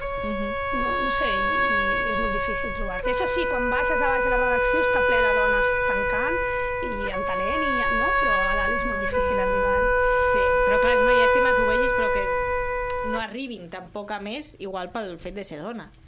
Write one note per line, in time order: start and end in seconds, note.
0.00 3.03 C#5
3.03 7.10 B4
7.11 9.12 C#5
9.12 13.18 B4